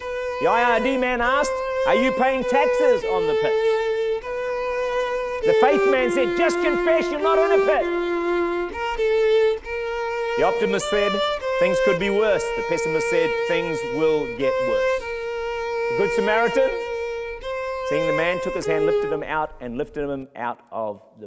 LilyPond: \new Staff \with { instrumentName = "violin" } { \time 4/4 \tempo 4 = 100 b'2 c''2 | b'4 a'2 b'4~ | b'4 a'8 g'8 f'2 | g'4 f'4. ais'8 a'4 |
ais'2 d''4 c''4 | ais'1 | c''4 ais'2.~ | ais'4 c''2 gis'4 | }